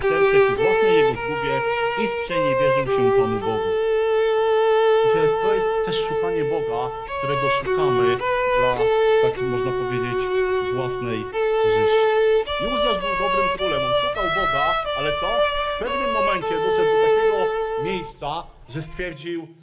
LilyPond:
\new Staff \with { instrumentName = "violin" } { \time 4/4 \tempo 4 = 106 g'4 a'4 ais'2 | c''4 g'4 a'2~ | a'1~ | a'8 cis''4 fis'4 b'4 a'8~ |
a'8 fis'2.~ fis'8 | a'2 d''4 cis''4 | d''4 e''4~ e''16 d''4.~ d''16 | cis''4 a'2. | }